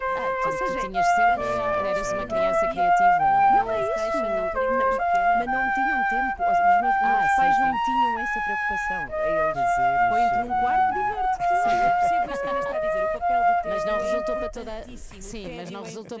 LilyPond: \new Staff \with { instrumentName = "flute" } { \time 4/4 \tempo 4 = 132 c''2 f''4 d''4~ | d''4 e''4 f''4 g''4 | e''2 c''4 f''4 | g''2 f''4 g''4~ |
g''4 ais''4 gis''2 | dis''4 f''2 fis''4 | gis''8 fis''8 f''2 cis''4 | dis''4 f''4 dis''2 | }